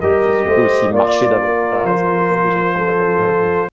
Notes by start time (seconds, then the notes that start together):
0.00 G3 G4 A#4 D#5
0.45 A3 C5
0.91 A#3 F4 D5
1.39 A#4
1.83 F3 C5
2.77 A4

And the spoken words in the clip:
on peut aussi marcher davantage, on n'est pas obligé de prendre la bagnole. Mm, mm.